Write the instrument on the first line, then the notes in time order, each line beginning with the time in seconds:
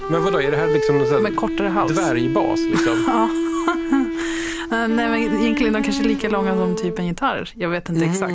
viola
0.00 G4
0.43 A4
1.26 E4
4.88 D4
5.74 C#4
6.20 A3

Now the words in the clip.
Men vad då är det här liksom här Med kortare hals. dvärgbas? Liksom? Eh, nej, men egentligen de kanske är lika långa som typ en gitarr. Jag vet inte exakt.